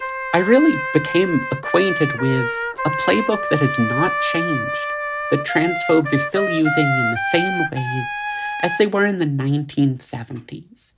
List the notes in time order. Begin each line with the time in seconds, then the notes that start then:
0.00 C5
1.63 D5
2.18 A#4
2.77 C5
3.31 D5
5.47 F5
6.04 D5
6.34 D#5
6.64 F5
7.15 G5
7.74 G#5